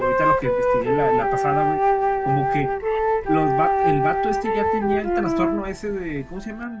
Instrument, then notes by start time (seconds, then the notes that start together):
flute
0.00 C5
0.43 B4
0.85 A4
1.21 G4
2.81 A4
3.25 G4
4.43 A4
4.81 G4
5.03 F4
5.23 E4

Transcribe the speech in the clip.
ahorita lo que investigué la, la pasada, güey, como que los el vato este ya tenía el trastorno ese de, ¿cómo se llaman?